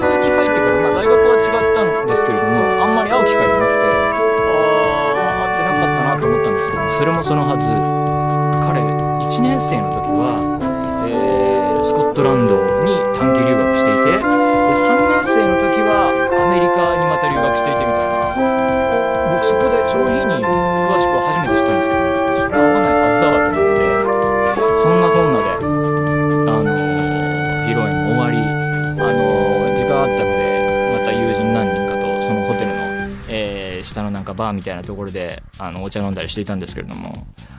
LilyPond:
<<
  \new Staff \with { instrumentName = "trumpet" } { \time 4/4 \tempo 4 = 58 b'4 cis''4 d''4 e''8 d''8 | cis''4 d''4 cis''4 d''4~ | d''1~ | d''8. e''4 f''4 g''4 a''16~ |
a''8. g''2. a''16~ | a''8. g''4 f''4 e''8 d''8 cis''16~ | cis''8. d''4 fis''2~ fis''16 | g''1 | }
  \new Staff \with { instrumentName = "horn" } { \time 4/4 fis'8 gis'8 a'2 b'4 | a'1~ | a'2~ a'8. g'8 a'8 b'16~ | b'8. c''4 b'4 c''4~ c''16~ |
c''8. d''4 c''2~ c''16~ | c''8. cis''4 d''4 ais'4 a'16~ | a'1 | b'1 | }
  \new Staff \with { instrumentName = "trombone" } { \time 4/4 d'4 e'4 fis'4 e'4~ | e'4 fis'4 g'8 e'8 fis'4~ | fis'2~ fis'16 e'8 d'4 g'16~ | g'4.~ g'16 f'4 g'4 f'16~ |
f'4.~ f'16 e'2 f'16~ | f'8. g'4 a'4 g'8 f'8 e'16~ | e'8. d'2.~ d'16~ | d'1 | }
  \new Staff \with { instrumentName = "tuba" } { \time 4/4 b4 a4 gis8 fis8 gis4 | a4 fis8 d8 a4 d4~ | d4.~ d16 d'8 c'8 b4 g16~ | g8. c'4 d'4 e'4 f'16~ |
f'8. ais4 c'8 ais8 a8 g8 f16~ | f16 f'8 e'4 d'4 g4 a16~ | a8. d2.~ d16 | g1 | }
>>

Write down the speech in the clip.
に入ってから、まあ、大学は違ったんですけれどもあんまり会う機会がなくてあ会ってなかったなと思ったんですけどもそれもそのはず。彼1年生の時は、えー、スコットランドに短期留学していて で3年生の時はアメリカにまた留学していてみたいな 僕そこでその日に詳しくは初めて知ったんですけどそれ合わないはずだわと思ってそんなこんなであのー、披露宴も終わりあのー、時間あったのでまた友人何人かとそのホテルの、えー、下のなんかバーみたいなところであのお茶飲んだりしていたんですけれども